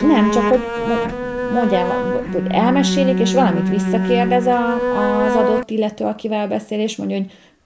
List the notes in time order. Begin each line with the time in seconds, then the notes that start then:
0.00 G#3
0.54 A#3
1.10 B3
2.26 F#3
4.52 B3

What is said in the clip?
Nem, csak hogy mondjál, hogy elmesélik, és valamit visszakérdez a, az adott illető, akivel beszél, és mondja, hogy